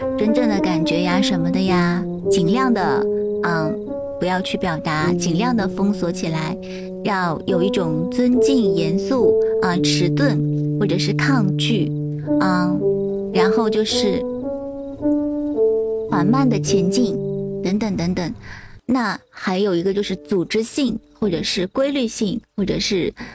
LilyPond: \new Staff \with { instrumentName = "tuba" } { \time 4/4 \tempo 4 = 108 c'8 d'8 dis'8 d'8 c'4 f4 | g4 gis2 cis'4~ | cis'4 f4 fis2~ | fis4. b4. a8 g8~ |
g8 a4 d2~ d8~ | d2 d'4 g4 | a4 b4 cis'4 d'4 | a4 d4 g2 | }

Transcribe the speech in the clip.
真正的感觉呀什么的呀，尽量的嗯不要去表达，尽量的封锁起来，要有一种尊敬、严肃啊、迟钝或者是抗拒，嗯，然后就是缓慢的前进等等等等。那还有一个就是组织性或者是规律性或者是。